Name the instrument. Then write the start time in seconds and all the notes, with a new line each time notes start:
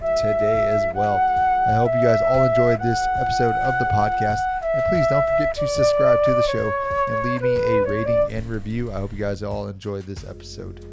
flute
0.00 E5
0.93 F#5
1.85 E5
2.78 F#5
4.61 E5
5.56 D5
6.47 C#5
7.40 B4
7.85 C#5
8.06 D5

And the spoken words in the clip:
today as well. I hope you guys all enjoyed this episode of the podcast. And please don't forget to subscribe to the show and leave me a rating and review. I hope you guys all enjoyed this episode.